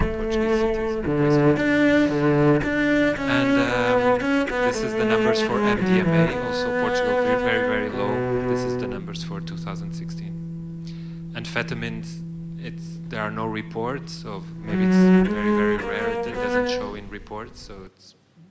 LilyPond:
\new Staff \with { instrumentName = "cello" } { \time 4/4 \tempo 4 = 114 a2 d4 d'4 | d4 d'4 cis'4 b4 | cis'8 b8 a4. gis8 fis8 e8 | b2. b,4~ |
b,4 e2.~ | e1~ | e1 | fis4 gis4 ais4 b4 | }